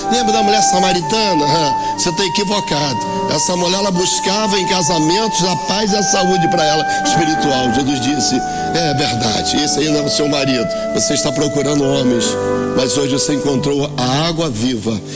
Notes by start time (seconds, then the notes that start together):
0.00 G5
0.99 A5
1.95 A#5
3.93 A5
5.87 G5
7.84 F#5
9.85 E5
11.80 B4